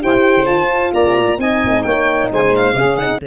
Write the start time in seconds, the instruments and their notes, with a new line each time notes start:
0.00 tuba E4, horn G4, saxophone C5, violin G5
0.46 tuba F4, horn F4, violin A5
0.93 tuba A#3, saxophone D5, violin A#5
1.37 tuba C4, horn D#4, saxophone D#5, violin G#5
1.82 tuba A#3, saxophone C#5, violin G5
2.31 tuba G#3, saxophone C5, violin G#5
2.55 violin F5
2.74 tuba C#3, horn C#4, saxophone G#4
2.96 horn D#4, violin F#5